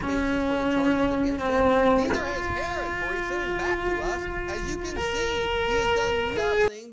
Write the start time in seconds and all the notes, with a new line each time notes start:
0.02 C#4
1.39 C4
2.14 F4
4.96 A#4
6.37 G#4